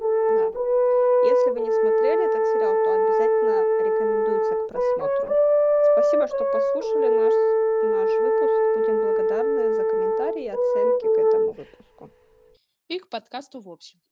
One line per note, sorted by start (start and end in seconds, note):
0.00 0.53 A4
0.55 1.56 B4
1.56 4.72 A4
4.73 5.00 B4
5.00 5.26 C#5
5.27 6.30 D5
6.30 6.80 C#5
6.80 10.49 A4
10.52 11.02 B4
11.02 11.55 A4